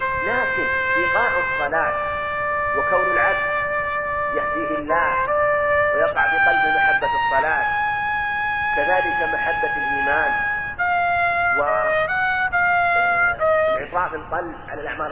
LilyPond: \new Staff \with { instrumentName = "trumpet" } { \time 4/4 \tempo 4 = 139 c''1 | d''1~ | d''2.~ d''16 c''8.~ | c''16 d''2 g''4.~ g''16~ |
g''16 ais''4 gis''2~ gis''8.~ | gis''1~ | gis''4 f''2 dis''4 | fis''4 f''2 dis''4 | }